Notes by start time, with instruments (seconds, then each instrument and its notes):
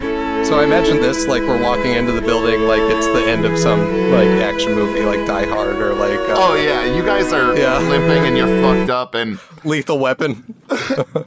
0.00 cello A3, viola C#4, violin E4 A4
1.09 cello G#3, viola E4, violin B4
2.20 cello A3, violin A4 C#5
3.33 cello E3, violin G#4 B4
3.90 cello F#3, violin A4
4.43 cello G#3, violin B4
5.56 cello A#3, violin F#4 C#5
6.64 cello B3, viola D#4, violin B4
7.77 cello E3, viola E4, violin G#4
8.31 cello F#3, violin A4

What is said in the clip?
So I imagine this like we're walking into the building like it's the end of some like action movie like Die Hard or like uh, Oh yeah, you guys are Yeah. limping and you're fucked up, and Lethal Weapon.